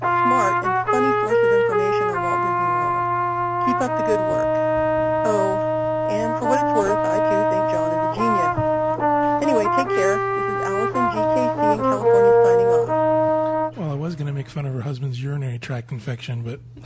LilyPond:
\new Staff \with { instrumentName = "trombone" } { \time 4/4 \tempo 4 = 140 f'4. fis'8 gis'4 ais'4 | gis'4 f'2.~ | f'4 dis'2.~ | dis'2. d'4 |
dis'2. f'4 | dis'4 d'4 dis'8 f'8 g'4~ | g'4. f'8 dis'4 d'8 c'8 | ais2 dis'2 | }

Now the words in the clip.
smart, and funny source of information on Walt Disney World. Keep up the good work. Oh, and for what it's worth, I too think John is a genius. Anyway, take care. This is Allison GKC in California signing off. Well, I was going to make fun of her husband's urinary tract infection, but